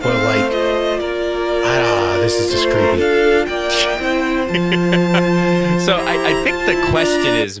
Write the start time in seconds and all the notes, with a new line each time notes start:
0.00 A3 C4 C5 F5
0.51 F4 D#5
0.98 A#3 A#4 D5
2.48 A3 C5
2.71 A#4
2.96 D4 A4 F5
3.45 A#3 D5 G5
3.98 C4 E4 C5
4.46 F3 F4 A5
5.94 E4 G4 A#5
6.46 F4 A5
6.72 E4
6.94 D4 D5 A#5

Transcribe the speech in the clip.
but like, ah, this is just creepy. so I, I think the question is,